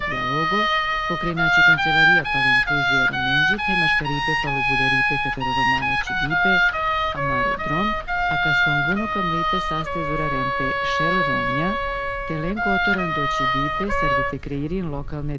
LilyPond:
\new Staff \with { instrumentName = "oboe" } { \time 4/4 \tempo 4 = 134 dis''2. f''4 | g''4 gis''4 f''4 fis''4 | gis''4 ais''4 gis''2 | ais''4 gis''8 fis''8 f''4 dis''4 |
cis''4 dis''4 f''2 | dis''2 cis''2~ | cis''1 | f''4 dis''2 cis''4 | }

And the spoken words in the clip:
dialogo pokrajnači kancelarija pale inkluzije Romenđi taj maškaripe palo buljaripe katero romano čidipe amaro drom a kaskon glunokam lipe saste zura rempe šel romnja, telenko otoran doći dipe sarvite kreirin lokalne